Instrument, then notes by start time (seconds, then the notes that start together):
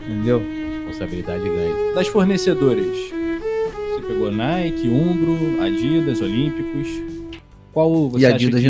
viola
0.00 D#4
1.23 G#4
2.15 F#4
3.11 E4
3.40 A4
3.73 G#4
4.02 F#4
4.31 E4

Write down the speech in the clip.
Entendeu? Responsabilidade grande. Das fornecedoras, você pegou Nike, Umbro, Adidas, Olímpicos. Qual você E acha Adidas que...